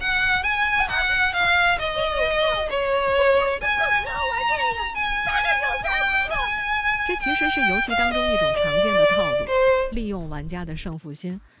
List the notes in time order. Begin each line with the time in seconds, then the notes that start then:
0.00 F#5
0.43 G#5
0.88 F#5
1.33 F5
1.79 D#5
2.70 C#5
3.60 G#5
4.06 A#5
4.94 G#5
5.83 G5
6.30 G#5
7.20 G5
7.89 F5
8.11 D#5
8.56 D5
9.47 C5